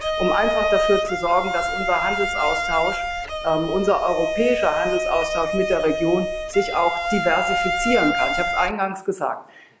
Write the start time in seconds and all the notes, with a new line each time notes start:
0.00 D#5
1.08 F5
3.28 D#5
6.52 F5